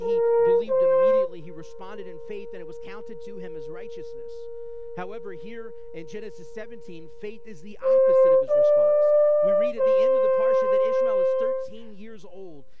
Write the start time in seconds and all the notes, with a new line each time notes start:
0.00 A#4
0.67 C5
1.29 A#4
7.82 C5
8.48 D5
9.76 C5